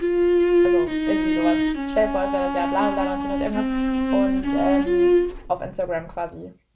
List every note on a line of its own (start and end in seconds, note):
0.00 0.87 F4
0.87 1.74 D#4
1.74 3.51 C#4
3.53 4.41 C4
4.44 4.85 C#4
4.85 5.29 F4